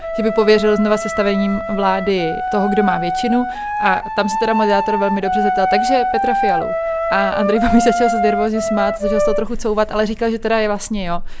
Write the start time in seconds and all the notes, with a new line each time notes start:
0.00 E5
2.15 F#5
3.52 G#5
4.01 A5
5.19 F#5
6.12 G5
6.59 E5
7.30 D5
7.54 F5
8.51 E5
8.99 D5